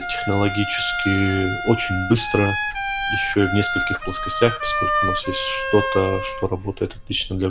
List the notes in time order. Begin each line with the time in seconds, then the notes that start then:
0.00 F5
2.17 G#5
2.74 G5
3.37 F5
4.00 D#5
4.59 D5
5.23 C5